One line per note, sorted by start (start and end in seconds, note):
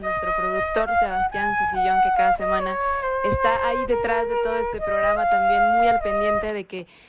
0.02 0.85 D#5
0.85 1.07 F5
1.08 1.29 F#5
1.31 1.74 G#5
1.74 2.16 F#5
2.16 2.37 F5
2.38 2.59 D#5
2.59 3.01 C#5
3.01 3.88 C5
3.90 4.76 A#4
4.78 5.16 D#5
5.16 6.00 F5
6.00 6.43 D#5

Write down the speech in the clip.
nuestro productor Sebastián Cecillón que cada semana está ahí detrás de todo este programa también muy al pendiente de que